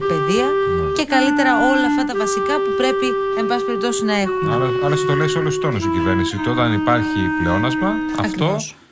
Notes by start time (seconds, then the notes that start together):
0.00 G4
1.08 D4
2.11 G4
4.22 F#4
5.78 E4
6.34 D#4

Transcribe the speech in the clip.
παιδεία και καλύτερα όλα αυτά τα βασικά που πρέπει, εν πάση περιπτώσει, να έχουμε. Αλλά, αλλά το λέει σε όλους τους τόνους η κυβέρνηση. Το όταν υπάρχει πλεόνασμα, αυτό Ακριβώς.